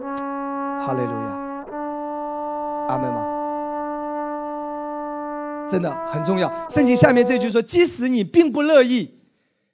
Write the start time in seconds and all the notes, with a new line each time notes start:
0.00 C#4
1.67 D4
5.86 E4
6.69 B3